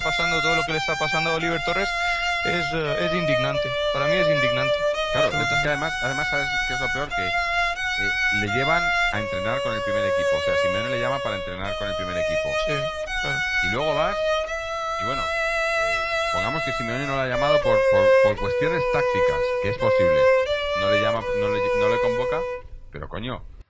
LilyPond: \new Staff \with { instrumentName = "violin" } { \time 4/4 \tempo 4 = 85 f''4 g''4 f''2 | dis''4 d''2 dis''8 f''8 | fis''2 f''4 fis''4 | f''4 cis''2.~ |
cis''8 dis''2 fis''4 dis''8~ | dis''8 e''2.~ e''8~ | e''8 d''8 c''4 b'2 | c''4 d''4 b'2 | }